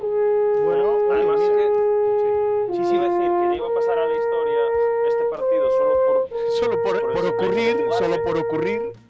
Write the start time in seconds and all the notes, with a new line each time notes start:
0.00 G#4
2.68 F4
3.58 A#4
5.39 C5
6.31 A#4